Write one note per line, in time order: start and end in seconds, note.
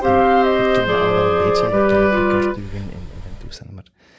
0.00 0.85 C4
0.00 0.84 G4
0.00 1.69 C5
0.00 0.43 F5
0.43 0.85 D#5
0.84 1.70 F3
0.84 1.69 G#4
0.84 2.56 D5
1.70 2.54 G3
1.70 2.11 G4
1.70 2.57 B4
2.11 2.54 F4